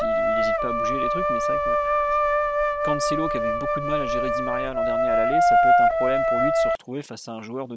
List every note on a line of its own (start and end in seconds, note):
0.00 0.57 E5
0.57 4.69 D5
4.73 5.30 E5
5.30 5.89 F5
5.89 6.75 E5